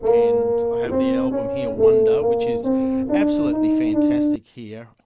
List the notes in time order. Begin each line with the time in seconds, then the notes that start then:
0.02 A#3
0.90 C4
1.31 C#4
1.78 A3
2.19 A#3
2.63 C4
3.09 D4
3.52 D#4
3.93 D4